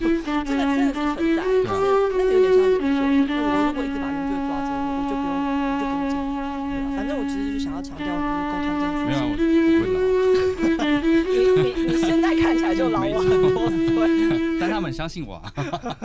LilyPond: \new Staff \with { instrumentName = "viola" } { \time 4/4 \tempo 4 = 128 e'8 d'8 cis'4 d'8 e'8 fis'8 g'8~ | g'8 fis'4. cis'4 d'4 | cis'1~ | cis'1~ |
cis'4 d'2. | e'4 fis'4. e'8 d'8 e'8 | fis'4 e'2. | fis'4 e'2. | }